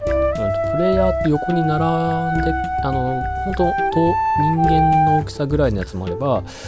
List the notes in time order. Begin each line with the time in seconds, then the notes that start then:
0.00 D5
0.31 E5
1.31 F#5
3.58 G5
3.90 A5
4.56 G5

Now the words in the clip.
うんプレイヤーと横に並んで、あの、本当と人間の大きさぐらいのやつもあれば、